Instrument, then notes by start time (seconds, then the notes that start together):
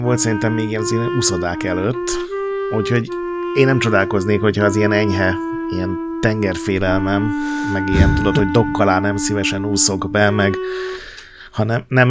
clarinet
0.00 D#4
0.74 F4
1.47 D#4
1.90 F4
2.27 G4
3.06 F4
4.55 E4
6.81 D4
10.23 F#4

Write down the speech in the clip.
volt, szerintem még az ilyen uszodák előtt, úgyhogy én nem csodálkoznék, hogyha az ilyen enyhe, ilyen tengerfélelmem, meg ilyen tudod, hogy dokkalá nem szívesen úszok be, meg hanem nem,